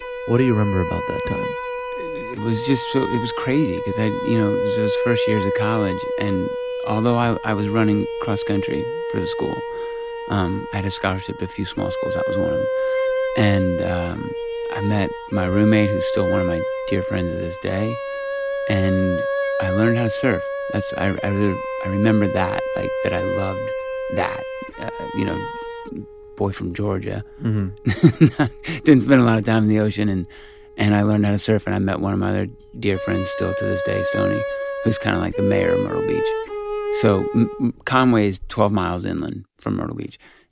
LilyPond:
\new Staff \with { instrumentName = "violin" } { \time 4/4 \tempo 4 = 51 b'2 ais'4 b'4~ | b'2 ais'2~ | ais'2 c''2 | ais'4 c''2 cis''4~ |
cis''2 c''2~ | c''4 ais'4 gis'2~ | gis'1 | cis''2 b'8 a'8 gis'4 | }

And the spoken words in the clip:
What do you remember about that time? it it was just so it was crazy because I you know it was those first years of college and although I I was running cross country for the school, um, I had a scholarship to a few small schools. That was one of them, and um, I met my roommate who's still one of my dear friends to this day, and I learned how to surf. That's I I really I remember that like that I loved that uh, you know boy from Georgia hmm didn't spend a lot of time in the ocean and and I learned how to surf and I met one of my other dear friends still to this day, Stony, who's kind of like the mayor of Myrtle Beach. So Conway is 12 miles inland from Myrtle Beach.